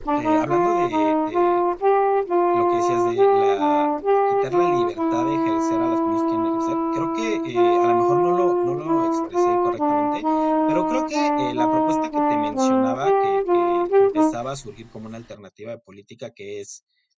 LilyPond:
\new Staff \with { instrumentName = "saxophone" } { \time 4/4 \tempo 4 = 134 d'8 dis'8 f'4 dis'4 f'4 | g'4 f'2 g'4 | d'4 g'4 f'4 e'4~ | e'1~ |
e'8. f'2. e'16~ | e'8. f'4 d'4 dis'4~ dis'16~ | dis'8. d'4 dis'4~ dis'16 d'4 | c'4 g'4 f'4 g'8 dis'8 | }